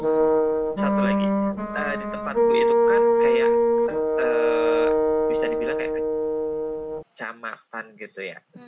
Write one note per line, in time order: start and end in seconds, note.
0.00 0.75 D#3
0.75 1.53 G3
1.56 2.33 G#3
2.33 3.89 A#3
3.89 7.01 D#3